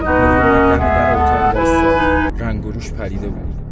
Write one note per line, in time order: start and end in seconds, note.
0.00 0.41 B3
0.00 0.39 D#4
0.00 0.79 F#4
0.00 0.76 D#5
0.39 0.77 A#3
0.39 0.77 C#4
0.77 1.53 G#3
0.77 1.53 B3
0.77 1.17 G#4
0.77 1.14 E5
1.14 1.54 A4
1.14 1.52 F#5
1.54 2.30 E3
1.54 1.92 E4
1.54 2.30 B4
1.54 2.30 G#5
1.94 2.30 D#4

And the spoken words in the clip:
موری اومد دم در اتاق وایستاد رنگ و روش پریده بود.